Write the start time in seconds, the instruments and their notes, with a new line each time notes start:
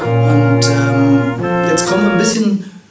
0.00 double bass A#2, horn C#4, trumpet F4, clarinet A#4
1.36 double bass F3, horn F4, trumpet A4, clarinet C5
1.86 double bass A#3, trumpet A#4, clarinet C#5